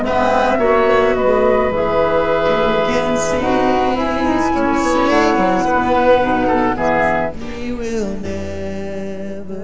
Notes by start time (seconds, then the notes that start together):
0.00 G#3 B3 B4 E5
0.58 A#3 F#4 C#5
1.15 B3 B4 D#5
1.70 E3 G#4 E5
3.40 D#4 F#4 F#5
3.94 E4 G#5
4.22 D#4
4.54 C#4 C#5
4.82 B3
5.09 A3 F#5
5.37 F#3
5.64 B3 B4
6.21 B2 D#4
6.47 A4
6.74 E3 B3 G#4 E5